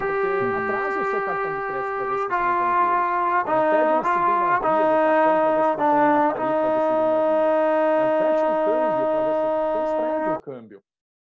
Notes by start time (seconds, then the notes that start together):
0.00 G4
2.30 F4
3.46 D#4
4.03 F4
4.62 D#4
5.77 D4
6.36 D#4